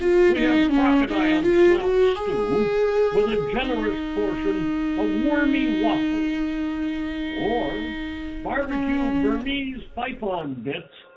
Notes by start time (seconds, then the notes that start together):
0.00 F4
0.35 D#4
0.69 C#4
1.09 D#4
1.42 F4
1.80 F#4
2.15 G#4
3.62 D#4
8.67 C#4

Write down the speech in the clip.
we have crocodile snout stew with a generous portion of wormy waffles, or barbecued Burmese python bits